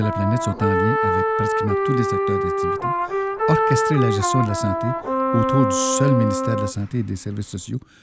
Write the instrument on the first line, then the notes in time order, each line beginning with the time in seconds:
trombone
0.00 E4
0.60 A4
1.67 G4
2.81 F4
3.09 G4
3.38 A4
3.95 G4
4.20 F4
4.48 E4
5.05 C4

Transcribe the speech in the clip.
la planète sont en lien avec pratiquement tous les secteurs d'activité, orchestrer la gestion de la santé autour du seul ministère de la Santé et des Services sociaux